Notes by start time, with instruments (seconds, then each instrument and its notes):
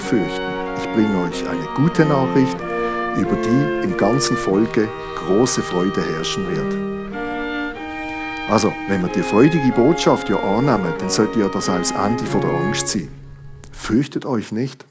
0.00 double bass F#3, viola C#4, flute A#4, oboe F#5
0.65 oboe F5
0.99 flute A4
1.30 viola C4, flute A#4, oboe D#5
1.61 viola A#3
1.93 double bass F3, viola C4, flute A4
2.57 viola A#3, double bass A#3, flute F4, oboe D5
3.23 double bass A3, viola F4, oboe C5
3.88 double bass A#3, flute A#4, oboe D5
4.50 double bass D#3, viola G4, oboe D#5
6.48 double bass G3
7.11 double bass A#3, viola D4, oboe F5
7.73 viola D#4, double bass D#4, oboe G5
9.04 double bass C4, flute G#4, oboe G#5
9.69 double bass C#4, viola C#4, oboe F5
10.01 double bass C4
10.31 double bass A#3, flute A#4
10.68 double bass G#3
10.96 double bass F#3, oboe D#5
11.61 double bass G#3, viola C4, flute G#4
12.26 double bass C#3, viola F4, oboe C#5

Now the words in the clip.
fürchten. Ich bringe euch eine gute Nachricht, über die im ganzen Volke große Freude herrschen wird. Also, wenn wir die freudige Botschaft ja annehmen, dann sollte ja das auch Ende von der Angst sein. Fürchtet euch nicht.